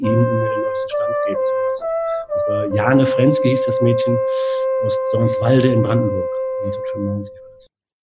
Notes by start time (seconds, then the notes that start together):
0.02 C5
0.90 D5
1.33 C5
1.80 E5
2.28 D5
2.70 C5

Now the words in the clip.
ihm, um mir den neuesten Stand geben zu lassen. Das war Jane Frenzke, hieß das Mädchen aus Dornswalde in Brandenburg. 1995 war das.